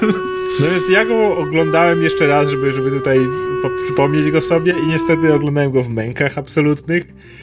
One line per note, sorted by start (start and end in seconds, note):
0.00 1.55 F#4
1.56 3.12 G4
3.13 4.69 F#4
4.69 5.45 E4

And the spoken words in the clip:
No więc ja go oglądałem jeszcze raz, żeby, żeby tutaj przypomnieć go sobie i niestety oglądałem go w mękach absolutnych.